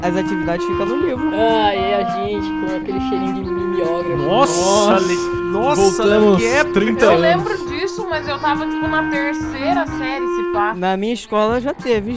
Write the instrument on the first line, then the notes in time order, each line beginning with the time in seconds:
clarinet
0.00 D#4
0.54 F4
1.13 D#4
1.71 A#3
2.29 D#4
2.85 C4
3.43 F4
8.41 D#4
9.56 C#4
9.86 D#4
10.14 F4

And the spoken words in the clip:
as atividades ficam no livro. Ah, e a gente com aquele cheirinho de mimeógrafo. Nossa, Nossa. le- nossa, Voltamos que época. 30 Eu anos. lembro disso, mas eu tava, tipo, na terceira série, se pá. Na minha escola já teve,